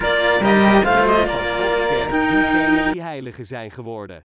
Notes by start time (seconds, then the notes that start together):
0.00 A#3 F4 A#4 D5
0.40 G3 G4 D#5
0.83 A3 F4 C5 F5
1.07 D#5
1.25 A#3 A#4 D5
2.10 D#4 G5